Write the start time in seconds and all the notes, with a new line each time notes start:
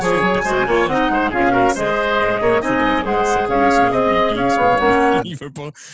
0.00 F3 G#4 C#5 G#5
0.21 F#3
0.44 G#3 F#4 C5
0.66 A#3 F4 C#5
0.87 C4 D#4 D#5 F#5
1.09 G#3 C5
1.30 C#4 F4 G#4 F5
1.50 F#4 A#4
1.75 G#3 G#4 C5 D#5
2.40 A#3 C#5
2.60 C4 D#4 D#5 G#5
3.02 G#3 G#4 C5 F#5
3.48 C#4 C#5 F5
3.91 C4 D#5
4.34 C#4 C#5 F5
4.56 B3
4.78 A#3 C#4 F#5